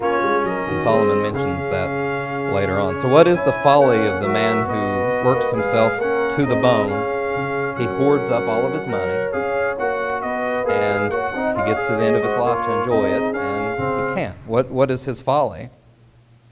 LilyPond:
<<
  \new Staff \with { instrumentName = "trumpet" } { \time 4/4 \tempo 4 = 135 cis''4 dis''2 f''4~ | f''2~ f''8 cis''4 gis''8~ | gis''8 fis''4 e''4 dis''4.~ | dis''8 f''4 fis''4 dis''4 f''8~ |
f''4. fis''2~ fis''8~ | fis''4 f''4 fis''4 dis''4 | f''4 fis''4 f''4 dis''4 | cis''4 dis''4 f''2 | }
  \new Staff \with { instrumentName = "horn" } { \time 4/4 f'4 ais'8 fis'8 gis'2~ | gis'2.~ gis'8 cis''8~ | cis''4. ais'4 b'4.~ | b'4. ais'4 gis'4.~ |
gis'4. ais'2~ ais'8 | cis''2. b'4~ | b'4 cis''8 dis''4 cis''4 c''8 | ais'4 gis'2. | }
  \new Staff \with { instrumentName = "trombone" } { \time 4/4 cis'2 c'4 cis'4~ | cis'2.~ cis'8 e'8~ | e'8 cis'4 fis'2~ fis'8~ | fis'8 gis'4 cis'4 dis'4 cis'8~ |
cis'1 | ais'4 gis'4 fis'2 | gis'4 fis'8 dis'8 f'16 fis'16 gis'4 fis'8 | f'4 dis'4 cis'4 c'4 | }
  \new Staff \with { instrumentName = "tuba" } { \time 4/4 ais8 gis8 fis8 dis8 gis4 cis4~ | cis2.~ cis8 cis'8~ | cis'8 ais4 fis4 b4. | ais8 gis4 ais4 c'4 cis'8~ |
cis'8 cis4 fis2~ fis8~ | fis4 cis'4 ais4 b4 | ais8 gis8 ais8 c'8 cis'4 gis4 | ais4 c'4 cis'4 cis4 | }
>>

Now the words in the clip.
And Solomon mentions that later on. So, what is the folly of the man who works himself to the bone? He hoards up all of his money. and he gets to the end of his life to enjoy it, and he can't. What, what is his folly?